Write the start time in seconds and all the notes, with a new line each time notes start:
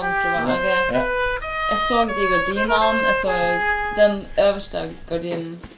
0.00 G4
0.47 C5
0.93 B4
1.41 D#5
2.07 C#5
2.55 C5
2.67 A#4
2.80 C5
3.26 G#4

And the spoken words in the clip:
den, for å være ærlig. Ja. Jeg så de gardinene. Jeg så den øverste gardinen.